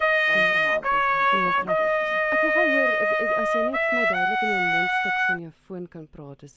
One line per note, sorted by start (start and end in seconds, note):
0.00 0.81 D#5
0.83 1.66 C#5
1.67 3.72 D#5
3.72 4.13 E5
4.13 5.37 F#5